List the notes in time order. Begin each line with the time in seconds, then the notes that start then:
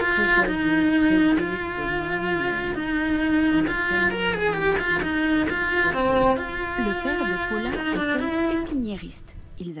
0.00 F4
0.46 D#4
1.39 F4
2.74 D#4
3.67 F4
4.11 A#4
4.33 G#4
4.53 G4
4.78 F4
5.02 D#4
5.49 F4
5.94 C4
6.36 F4
7.75 D#4
7.96 D4
8.19 E4